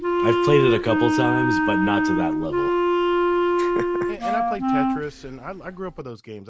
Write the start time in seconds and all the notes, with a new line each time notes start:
0.00 F4
0.83 D#4
2.49 F4
4.17 A#3
4.57 C4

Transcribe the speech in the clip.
I've played it a couple times, but not to that level. and, and I played Tetris, and I, I grew up with those games.